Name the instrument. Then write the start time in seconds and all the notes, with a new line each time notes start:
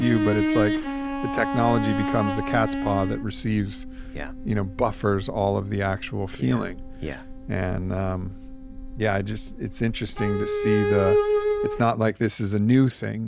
viola
0.00 D#4
0.83 C#4
3.23 C4
10.16 G#4